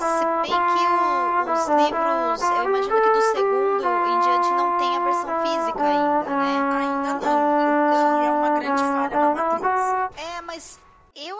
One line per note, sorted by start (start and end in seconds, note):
0.00 0.48 E4
0.50 1.46 F4
1.46 1.67 E4
1.67 1.91 D4
1.91 2.39 E4
2.40 2.64 F4
2.64 2.88 G4
2.89 3.35 A4
3.35 3.82 G4
3.82 5.26 F4
5.27 5.75 E4
5.77 6.25 D4
6.26 7.22 C#4
7.23 8.63 D4
8.63 9.11 C#4
9.12 9.36 D4
9.36 9.60 E4
9.63 10.11 F#4